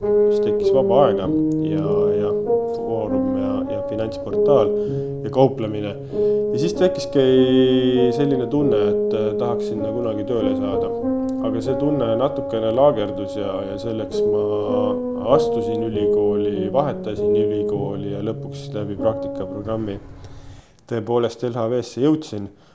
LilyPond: \new Staff \with { instrumentName = "tuba" } { \time 4/4 \tempo 4 = 98 gis4 g4 dis4 gis4 | ais4 c'4 cis'4 gis4 | cis2 gis4 cis'4 | c'4 ais4 gis2 |
cis'4 c'8 ais8 c'4 cis'4~ | cis'2. gis4 | b4 ais4 gis4 fis4 | gis4 cis2 cis'4 | }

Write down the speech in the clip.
siis tekkis vaba aega ja, ja Foorum ja, ja finantsportaal ja kauplemine ja siis tekkiski selline tunne, et äh, tahaks sinna kunagi tööle saada. aga see tunne natukene laagerdus ja, ja selleks ma astusin ülikooli, vahetasin ülikooli ja lõpuks läbi praktikaprogrammi tõepoolest LHV-sse jõudsin,